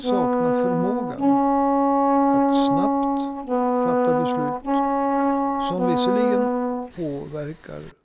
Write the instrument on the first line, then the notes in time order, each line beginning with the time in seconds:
saxophone
0.00 B3
1.14 C#4
3.44 B3
4.60 C#4
5.74 B3